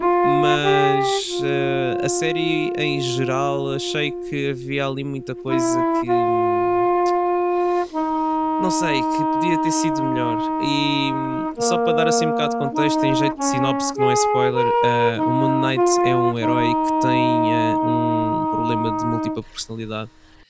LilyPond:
\new Staff \with { instrumentName = "saxophone" } { \time 4/4 \tempo 4 = 99 f'4 g'4 f'2~ | f'1~ | f'4 e'4 f'2~ | f'4 dis'2.~ |
dis'2. ais4~ | ais4 dis'4 cis'4 gis'4 | ais'4 dis'4 f'4 dis'4~ | dis'1 | }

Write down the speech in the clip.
mas uh, a série em geral achei que havia ali muita coisa que hum, não sei, que podia ter sido melhor. E hum, só para dar assim um bocado de contexto, em jeito de sinopse que não é spoiler, uh, o Moon Knight é um herói que tem uh, um problema de múltipla personalidade